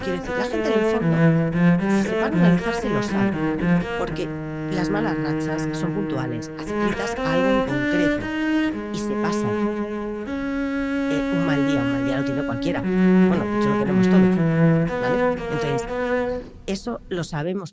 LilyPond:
\new Staff \with { instrumentName = "cello" } { \time 4/4 \tempo 4 = 117 c'8 b8 a4 e4 f8 g8 | a8 f8 ais8 gis8 g8 dis8 f8 ais8 | dis1~ | dis4 gis8 ais8 c'4 d'4 |
dis'4 gis2. | cis'1~ | cis'4 fis4 gis4 fis4 | e4 b4 ais4 b4 | }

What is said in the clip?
Quiero decir, la gente en el fondo si se para a analizarse, lo sabe, porque las malas rachas son puntuales, adscritas a algo en concreto y se pasan. Eh, un mal día, un mal día lo tiene cualquiera. Bueno, de hecho lo tenemos todos, ¿vale? Entonces, eso lo sabemos.